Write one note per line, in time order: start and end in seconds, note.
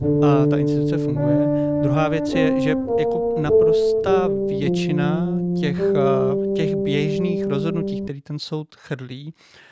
0.00 1.15 D3
1.15 2.30 D4
2.31 2.87 C4
2.87 3.45 A#3
3.47 4.04 A3
4.05 4.63 G3
4.63 5.77 F3
5.77 8.08 G3